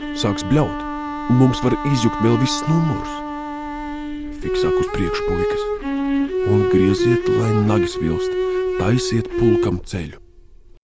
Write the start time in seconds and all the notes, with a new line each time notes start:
0.00 D4
4.42 F#4
4.87 G#4
5.81 C#4
6.29 F#4
6.97 F4
7.20 F#4
7.43 G#4
7.68 F4
7.90 F#4
9.31 F4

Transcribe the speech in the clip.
sāks bļaut, un mums var izjukt vēl viss numurs fiksāk uz priekšu, puikas, un grieziet, lai nagis vilst, taisiet pulkam ceļu.